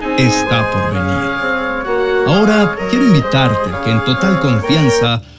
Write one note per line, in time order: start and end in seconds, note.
0.00 0.47 C4
0.00 0.45 D#4
0.00 0.46 G#4
0.00 0.93 G#5
0.45 0.93 G#3
0.45 1.83 G#4
0.45 0.91 C5
0.91 1.39 C#4
0.91 3.21 C#5
0.91 1.84 F5
1.40 1.86 C4
1.84 2.30 A#3
1.84 2.31 F#4
1.84 2.30 F#5
2.30 2.77 G#3
2.30 2.77 G#4
2.30 2.76 F5
2.77 3.22 F#3
2.77 3.23 A#4
2.77 3.70 D#5
3.22 3.68 G#3
3.22 4.62 G#4
3.22 3.68 C5
3.70 4.16 C#3
3.70 5.07 C#5
3.70 4.62 F5
4.16 4.61 C4
4.61 5.07 A#3
4.61 5.07 A#4
4.61 5.07 G5